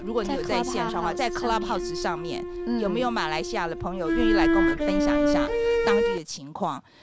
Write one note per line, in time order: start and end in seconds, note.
0.00 4.05 F4
4.05 4.76 E4
4.78 5.48 D4
5.48 6.18 A#4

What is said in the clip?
如果你有在线上的话，在 Clubhouse 上面 有没有马来西亚的朋友愿意来跟我们分享一下当地的情况？